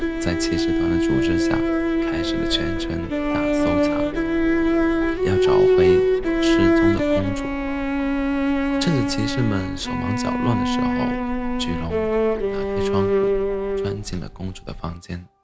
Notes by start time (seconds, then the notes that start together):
0.00 E4
3.09 D4
4.15 E4
5.16 F#4
6.24 E4
6.97 D4
7.21 C#4
9.84 B3
11.89 A3
12.39 G3